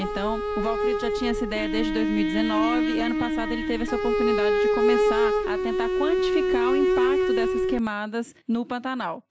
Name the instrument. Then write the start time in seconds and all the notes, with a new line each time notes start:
viola
0.00 G#4
1.55 D#4
3.88 G#4
5.43 F#4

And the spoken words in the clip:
Então, o Valfrido já tinha essa ideia desde 2019 e ano passado ele teve essa oportunidade de começar a tentar quantificar o impacto dessas queimadas no Pantanal.